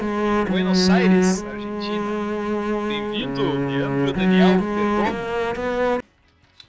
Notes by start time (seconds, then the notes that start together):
0.00 G#3
0.48 F#3
1.35 G#3
3.22 C#3
4.15 F#3
4.59 G#3
5.09 A#3
5.55 B3